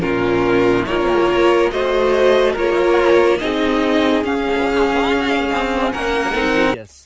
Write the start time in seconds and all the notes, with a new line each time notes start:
0.00 A#2 C#4 F4 A#4
0.86 A#3 F4 A#4 C#5
1.70 A3 F#4 C5 D#5
2.52 A#3 F4 A#4 C#5
3.38 C4 D#4 G#4 D#5
4.24 C#4 F5
5.51 C4
5.91 A#3 A#4 F#5
6.34 C4 D#4